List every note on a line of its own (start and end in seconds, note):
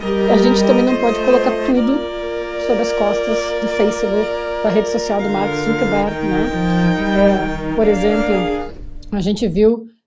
0.00 0.87 G3
0.00 0.87 G4
0.00 0.86 A#4
0.00 1.74 D#5
0.86 1.73 A3
0.86 6.08 F4
0.86 1.73 C5
1.73 5.21 A#3
1.73 8.26 A#4
1.73 5.18 D5
5.18 6.08 D3
5.18 6.05 F5
6.06 6.51 D#3
6.06 7.80 D#4
6.06 7.80 G5
6.53 6.97 F3
6.97 7.39 G3
7.39 7.81 D#3
7.80 8.68 A#3
7.80 8.67 D4
7.80 8.70 F5
8.26 8.70 G#4